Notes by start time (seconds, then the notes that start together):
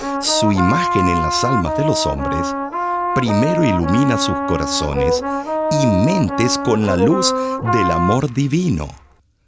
0.00 C#4
0.26 D#4
0.57 F4
1.65 D#4
2.17 C#4
2.71 F4
3.28 D#4
3.82 C#4
4.94 B3
5.20 C#4
5.45 D#4
6.27 C#4
6.85 C4
6.97 A#3
7.08 C4
7.65 F4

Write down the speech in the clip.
su imagen en las almas de los hombres, primero ilumina sus corazones y mentes con la luz del amor divino.